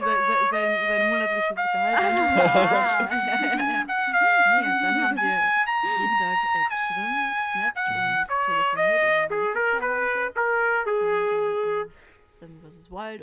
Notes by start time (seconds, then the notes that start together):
0.00 C#5
0.52 D#5
1.56 F5
3.10 F#5
3.58 G#5
3.88 F#5
4.13 F5
4.62 F#5
5.16 G#5
5.66 A#5
6.70 G#5
7.75 F#5
8.29 C#5
8.76 D#5
9.30 G#4
9.54 A#4
9.80 B4
10.36 A#4
10.86 G#4